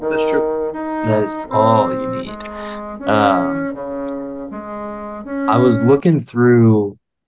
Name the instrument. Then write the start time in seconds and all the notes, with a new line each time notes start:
bassoon
0.00 D#3
0.72 D#4
1.49 C4
2.25 G#3
2.99 C#4
3.73 C#3
4.50 G#3
5.24 C#4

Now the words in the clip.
That's true. That is all you need. Um, I was looking through